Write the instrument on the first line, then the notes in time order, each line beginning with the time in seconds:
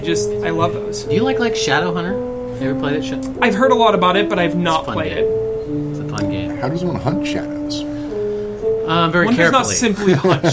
tuba
0.00 G#3
1.04 A3
2.07 B3
2.58 C4
3.37 B3
3.62 A3
4.11 E4
4.38 D4
4.61 C#4
5.14 A3
5.65 D3
6.17 D4
6.55 C#4
7.06 D4
8.08 G#3
8.60 A3